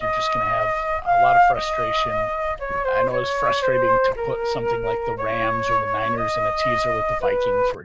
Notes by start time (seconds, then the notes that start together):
0.00 D#5
1.05 F5
1.54 D#5
2.59 C#5
2.84 C5
3.12 C#5
3.61 C5
4.16 A#4
5.17 C#5
6.17 D#5
7.20 B4